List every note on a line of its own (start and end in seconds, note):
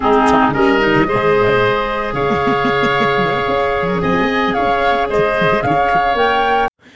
0.00 0.56 G#3
0.00 0.51 C4
0.00 0.53 D#4
0.00 0.53 G#4
0.51 1.07 G3
0.51 0.78 C#4
0.51 1.07 A#4
0.51 2.14 D#5
0.80 1.06 D#4
1.07 2.13 G#3
1.07 6.16 G#4
1.07 2.14 C5
2.13 3.47 C#3
2.13 4.02 C#5
2.13 3.86 F5
3.47 4.01 C#4
3.86 4.00 A#4
4.01 4.55 C4
4.01 4.53 D#5
4.01 4.53 G#5
4.53 5.10 C#4
4.53 5.07 C#5
4.53 5.07 F5
5.09 5.63 G#3
5.09 5.63 C5
5.09 5.62 D#5
5.62 6.14 C#4
5.62 6.68 C#5
5.62 6.16 F5
6.14 6.68 A#3
6.14 6.68 A#4
6.14 6.68 G5